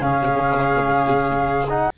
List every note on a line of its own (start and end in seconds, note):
0.00 1.90 C#3
0.00 1.67 C#4
0.00 1.90 G#4
0.00 1.67 F5
1.68 1.90 D#4
1.68 1.90 F#5